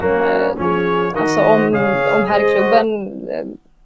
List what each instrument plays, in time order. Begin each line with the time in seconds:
0.00 tuba F#3, trombone A#3, horn C#4, trumpet F#4
0.56 tuba F3, trombone C#4, horn G#4, trumpet C#5
1.12 tuba D#3, trombone F#4, horn A#4, trumpet D#5
1.43 horn C5
1.70 tuba C#3, trombone G#4, horn C#5, trumpet F5
2.26 tuba G#3, horn C5, trumpet D#5
2.57 trombone F#4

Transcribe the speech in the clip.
Uh, alltså om, om herrklubben uh,